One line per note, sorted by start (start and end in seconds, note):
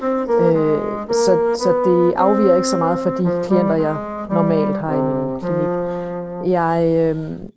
0.00 0.27 C4
0.27 0.53 A#3
0.53 1.07 G#3
1.07 1.58 A#3
1.58 2.12 B3
2.16 3.23 C4
3.23 3.48 F3
3.48 3.75 G3
3.76 4.28 G#3
4.28 4.82 G3
4.86 5.40 C3
5.41 6.49 F3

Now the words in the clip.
Øh, så, så det afviger ikke så meget for de klienter, jeg normalt har i min klinik. Jeg øh,